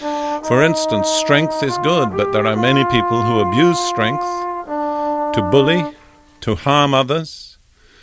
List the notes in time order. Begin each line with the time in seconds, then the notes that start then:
0.00 D4
0.41 D#4
1.68 F4
2.12 G4
2.54 F4
4.66 D4